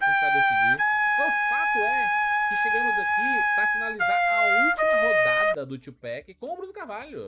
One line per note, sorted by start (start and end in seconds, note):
0.00 0.77 G5
0.77 3.99 G#5
3.99 4.76 F5
4.77 5.54 D#5